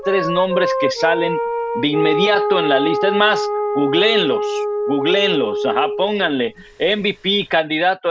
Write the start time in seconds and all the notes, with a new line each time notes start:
0.00 C#5
0.47 C5
0.93 A#4
1.87 G#4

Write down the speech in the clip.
tres nombres que salen de inmediato en la lista. Es más, googleenlos, googleenlos, ajá, pónganle MVP, candidato